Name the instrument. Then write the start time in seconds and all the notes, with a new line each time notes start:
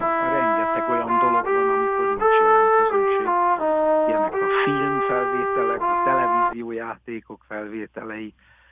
trombone
0.00 E4
1.07 F4
1.45 G4
2.19 A4
2.90 G4
3.25 F4
3.59 D#4
4.32 G4
5.80 F4